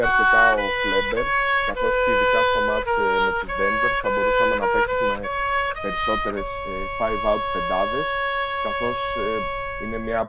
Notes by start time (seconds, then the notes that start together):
0.02 F#4
0.56 B4
1.15 C#5
1.75 B4
2.86 A#4
3.47 C#5
4.03 B4
4.61 A#4
4.87 B4
5.22 C#5
5.74 D#5
6.35 C#5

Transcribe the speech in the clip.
αρκετά ο Κλέμπερ, καθώς και ειδικά στο μάτς ε, με τους Denver θα μπορούσαμε να παίξουμε περισσότερες ε, five out πεντάδες, καθώς ε, είναι μια